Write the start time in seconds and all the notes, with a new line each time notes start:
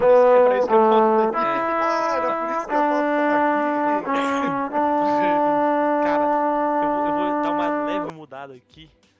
0.00 B3
0.68 A3
1.33 E4
2.68 D4
4.05 C#4
4.71 D4